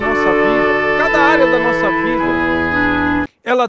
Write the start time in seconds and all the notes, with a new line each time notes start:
0.00 D3 F#4 A4 D5
1.06 E3 E4 B4
2.18 E2 G#4
2.71 D4